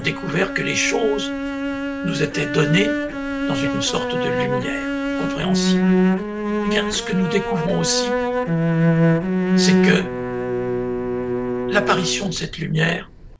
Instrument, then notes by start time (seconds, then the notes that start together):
cello
0.00 C#4
2.32 D4
3.12 C#4
3.86 B3
4.62 C#4
5.41 F#3
6.17 G#3
6.95 A#3
7.70 B3
8.47 E3
9.21 F#3
10.02 B2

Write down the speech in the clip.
découvert que les choses nous étaient données dans une sorte de lumière compréhensible. Eh bien, ce que nous découvrons aussi, c'est que l'apparition de cette lumière